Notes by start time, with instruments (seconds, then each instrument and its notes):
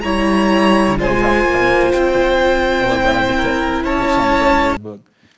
0.00 cello G3, viola E4, violin C#5 A#5
0.98 cello G#3, viola F4, violin C5 G#5
1.44 cello A#3
1.92 cello C4, violin G5
2.88 viola E4
3.36 violin A#4
3.84 cello C#4, violin C#5 A5